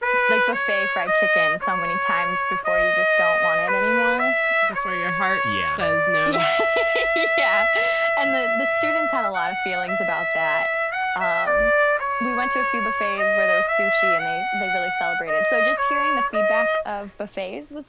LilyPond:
\new Staff \with { instrumentName = "trumpet" } { \time 4/4 \tempo 4 = 114 b'4 cis''4 dis''4 cis''4~ | cis''4 dis''2 b'4 | e''4 cis''2 d''4 | e''1~ |
e''4.~ e''16 fis''4 e''4~ e''16~ | e''8. fis''8 e''8 d''4 cis''4~ cis''16~ | cis''4 dis''4 e''4 fis''4~ | fis''4 dis''4 cis''4 dis''4 | }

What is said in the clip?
like buffet fried chicken so many times before you just don't want it anymore. Before your heart Yeah. says no. yeah. And the, the students had a lot of feelings about that. Um, we went to a few buffets where there was sushi and they, they really celebrated. So just hearing the feedback of buffets was